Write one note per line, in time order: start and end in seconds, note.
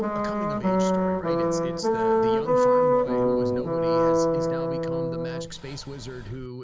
0.00 0.61 G#3
0.62 1.22 F#3
1.22 1.82 E3
1.82 2.42 A3
2.45 3.05 B3
3.05 3.63 B2
3.63 5.45 E3